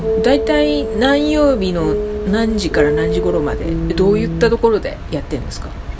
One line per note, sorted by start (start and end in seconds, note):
0.00 1.79 A3
1.79 2.68 G#3
2.72 3.61 A3
3.61 4.50 E3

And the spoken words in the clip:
大体何曜日の何時から何時頃までどういったところでやってるんですか？